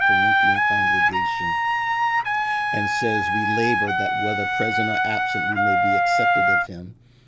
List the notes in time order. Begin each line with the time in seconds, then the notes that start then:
0.00 G5
0.55 G#5
1.12 A#5
2.24 G#5
3.87 F#5
5.55 F5